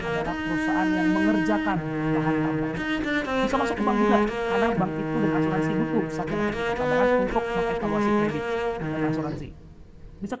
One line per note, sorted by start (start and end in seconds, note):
0.00 0.25 A#3
0.25 1.74 D#4
1.74 2.75 D#3
2.76 3.01 D#4
3.04 3.25 D4
3.25 3.50 C4
3.51 3.77 A#3
3.78 4.28 G#3
4.28 4.76 A#3
4.76 6.27 D#3
6.29 6.52 G#3
6.52 6.76 A#3
6.76 7.27 B3
7.31 7.80 A#3
7.80 8.29 G#3
8.29 8.80 A#3
8.80 9.30 D#3